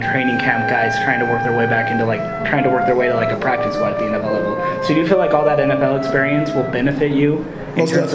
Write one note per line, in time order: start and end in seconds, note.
0.00 2.07 G5
2.07 2.50 E5
2.53 2.95 F5
2.97 3.39 E5
3.40 4.24 D5
4.24 5.08 C5
5.08 5.92 D5
5.92 6.76 E5